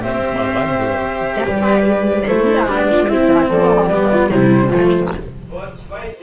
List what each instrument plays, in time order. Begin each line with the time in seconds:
0.00 double bass C4, cello G4, viola C5, flute E5
1.45 double bass G3, viola B4, flute D5
2.26 double bass A3, cello E4, viola A4, flute C5
2.66 double bass B3, cello D4, viola G4, flute D5
2.89 viola F4
3.08 cello C4, double bass C4, viola E4, flute E5
3.49 double bass F3, viola A4, flute D5
3.90 double bass G3, cello B3, viola G4
4.12 viola F4
4.29 double bass C3, cello G3, viola E4, flute C5
4.68 double bass F3, cello A3, viola F4